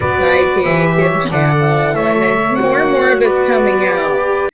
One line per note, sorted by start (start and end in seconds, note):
0.00 0.66 B3
0.00 0.62 F#4
0.00 0.96 B4
0.00 0.64 D5
0.62 1.30 E3
0.62 1.27 G4
0.62 1.28 E5
0.98 1.29 C#5
1.29 1.93 D3
1.29 2.58 A4
1.29 1.94 D5
1.29 1.95 F#5
1.93 2.58 A3
1.93 3.21 C#5
1.93 2.55 E5
2.55 3.23 A#3
2.55 3.85 F#4
2.55 3.20 F#5
3.21 4.49 B3
3.21 4.49 B4
3.21 4.49 D5
3.85 4.49 G4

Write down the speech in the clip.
psychic and channel, and is more and more of it's coming out.